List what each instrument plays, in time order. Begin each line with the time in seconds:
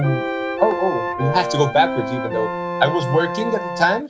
0.00 tuba E4, trombone G4, horn C5, trumpet G5
0.56 tuba F4, trombone F4, trumpet A5
1.18 tuba A#3, horn D5, trumpet G5
1.74 tuba C4, trombone E4, horn C5
2.28 tuba F3, trombone F4, trumpet A5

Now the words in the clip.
oh oh you have to go backwards even though I was working at the time,